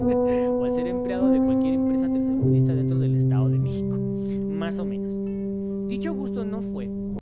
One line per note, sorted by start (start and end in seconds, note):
0.00 1.19 B3
1.19 2.39 C4
2.41 3.61 C3
3.61 7.19 G3